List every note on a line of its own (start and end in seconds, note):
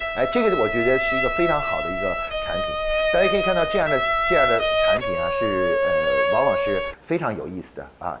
0.00 2.30 E5
2.30 3.84 D#5
3.86 4.59 E5
4.59 4.97 D#5
5.00 6.92 C#5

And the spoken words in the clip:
哎，这个我觉得是一个非常好的一个产品。大家可以看到这样的这样的产品啊，是呃，往往是非常有意思的啊。